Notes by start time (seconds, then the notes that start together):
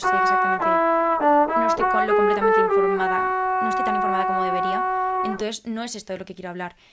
0.03 F#4
0.60 E4
1.20 D4
1.48 E4
1.79 F#4
2.08 G#4
2.40 A4
2.68 G4
2.98 F#4